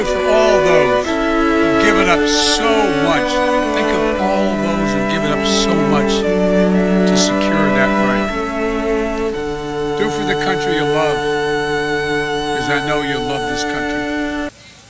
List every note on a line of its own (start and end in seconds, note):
0.00 1.04 B3
0.00 1.05 F#4
0.00 1.03 B4
0.00 1.04 D5
1.04 2.08 C#4
1.04 2.07 E4
1.04 3.12 A4
1.04 2.07 E5
2.07 5.17 D4
2.07 2.60 D4
2.07 4.14 F#5
2.60 3.12 C#4
3.14 3.62 B3
3.14 5.20 B4
3.62 4.14 A3
4.17 6.24 G3
4.17 6.22 E5
5.20 6.22 C#4
5.20 7.27 A4
6.22 7.25 F#3
6.22 8.29 D4
6.22 6.73 D5
6.73 9.31 E5
7.25 8.28 G3
7.25 8.27 B4
8.27 9.32 A3
8.27 9.33 C#4
8.27 14.47 A4
9.31 13.47 D3
9.31 14.49 D4
9.31 14.49 F#5
13.47 14.49 D4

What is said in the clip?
it for all those who've given up so much. Think of all those who've given up so much to secure that right. Do it for the country you love, because I know you love this country.